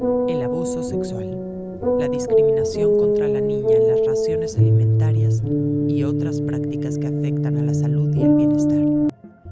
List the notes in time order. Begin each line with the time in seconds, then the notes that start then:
0.00 B3
0.90 F#3
1.82 B3
2.27 A3
2.74 G#3
3.63 A3
4.56 A2
5.43 D3
8.19 D4